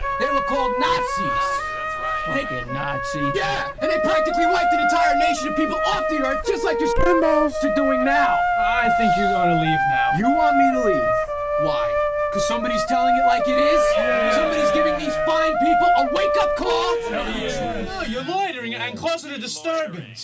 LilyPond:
\new Staff \with { instrumentName = "flute" } { \time 4/4 \tempo 4 = 112 cis''4 b'4 cis''4 dis''4~ | dis''4 cis''2 dis''4 | f''2 dis''2 | ais'4 c''8 d''8 dis''4 f''4~ |
f''2 g''4 f''4 | dis''4 d''2~ d''8 dis''8 | f''4 d''4 dis''4 d''4 | dis''4 f''4 d''4 ais'4 | }